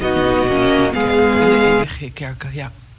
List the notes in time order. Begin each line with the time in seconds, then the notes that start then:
0.00 B3 D#4 F#4 D#5
0.47 A#3 C#4
0.92 G#3 B3 G#4 F5